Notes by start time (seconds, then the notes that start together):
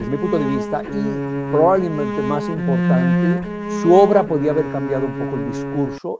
0.00 G#3
0.88 C#3
1.74 G#3
2.57 F3
3.43 G#3
4.27 C#3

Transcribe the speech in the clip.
desde mi punto de vista y probablemente más importante, su obra podía haber cambiado un poco el discurso,